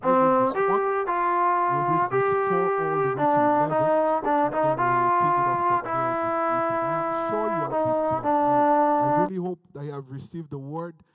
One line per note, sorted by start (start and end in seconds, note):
0.03 0.54 C4
0.54 1.06 G4
1.06 2.10 F4
2.10 3.17 G4
3.17 3.69 D4
3.69 4.22 D#4
4.25 4.51 D4
4.52 4.77 D#4
4.77 5.83 F4
5.85 7.70 E4
7.70 8.23 D#4
8.23 9.29 D4